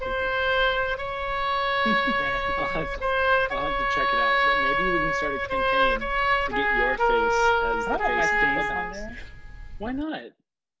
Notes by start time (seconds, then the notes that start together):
0.00 C5
0.97 C#5
3.00 C5
3.49 C#5
5.49 C5
6.00 C#5
6.50 G#4
6.98 A#4
7.98 G#4